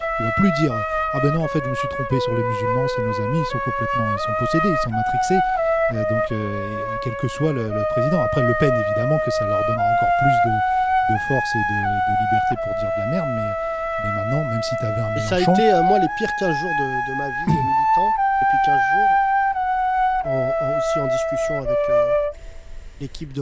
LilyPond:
\new Staff \with { instrumentName = "flute" } { \time 4/4 \tempo 4 = 86 e''4 dis''4 cis''4 b'4~ | b'4 cis''4 dis''4 fis''4 | e''8 dis''8 cis''2 dis''4~ | dis''2 f''4 fis''4 |
gis''4 fis''4 e''2~ | e''2 fis''4 gis''4~ | gis''4 a''4 g''2 | fis''4 e''2 d''4 | }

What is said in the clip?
qui va plus dire ah ben non en fait je me suis trompé sur les musulmans, c'est nos amis, ils sont complètement, ils sont possédés, ils sont matrixés. Euh, donc euh, et- et quel que soit le, le président. Après Le Pen évidemment que ça leur donnera encore plus de, de force et de, et de liberté pour dire de la merde, mais mais maintenant même si tu avais un Et ça a Mélenchon, été, euh, moi, les pires 15 jours de, de ma vie de militant, depuis 15 jours, aussi en discussion avec euh, l'équipe de